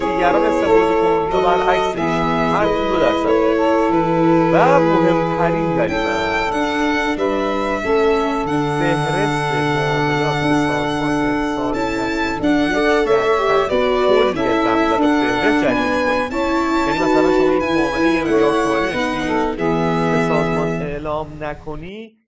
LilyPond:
<<
  \new Staff \with { instrumentName = "violin" } { \time 4/4 \tempo 4 = 92 cis''2 dis''4 e''4 | dis''4 cis''4 b'2~ | b'4 g''4 fis''4 e''4~ | e''4 fis''2.~ |
fis''2 a''4 fis''4 | e''4 d''4 e''4 fis''4 | gis''4 a''2 gis''4 | fis''2 e''2 | }
  \new Staff \with { instrumentName = "saxophone" } { \time 4/4 gis'4 a'2 gis'4 | b'4. a'4. gis'4~ | gis'4 a'2 b'4 | a'1~ |
a'2.~ a'8 d''8 | cis''4 b'4 a'2 | b'4 cis''4 b'2 | cis''4 b'8 a'8 gis'2 | }
  \new Staff \with { instrumentName = "viola" } { \time 4/4 e'2 fis'4 b4 | e'1~ | e'2 d'2 | cis'4 d'2.~ |
d'2 e'4 d'8 a'8~ | a'8 g'8 fis'4 e'4 d'4~ | d'4 e'4 fis'4 e'4~ | e'4 dis'4 b2 | }
  \new Staff \with { instrumentName = "tuba" } { \time 4/4 cis'8 b8 a4 fis4 e4 | gis4 a4 e2~ | e4 cis'4 d'4 g4 | a4 d2. |
d'2 cis'4 d'4 | a4 b4 cis'4 d'4 | b4 cis'4 dis'4 e'4 | a4 b4 e2 | }
>>